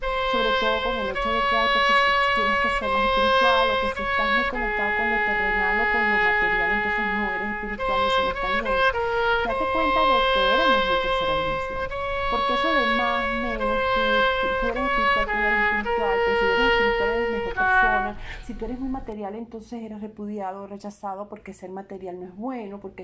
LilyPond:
\new Staff \with { instrumentName = "oboe" } { \time 4/4 \tempo 4 = 106 c''2 cis''2~ | cis''4 c''2 cis''4 | gis'1~ | gis'4.~ gis'16 c''4 cis''8 c''8 ais'16~ |
ais'8. c''2.~ c''16~ | c''4 cis''2. | c''2 cis''4 gis'4 | ais'2. fis'4 | }